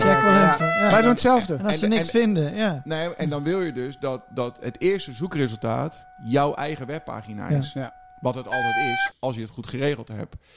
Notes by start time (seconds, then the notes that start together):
0.00 A4
0.59 E5
1.16 F#5
8.51 G5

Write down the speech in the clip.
Check wel even, ja. Wij doen hetzelfde. En als ze niks en- vinden, ja. Nee, en dan wil je dus dat, dat het eerste zoekresultaat jouw eigen webpagina is. Ja. Wat het altijd is, als je het goed geregeld hebt.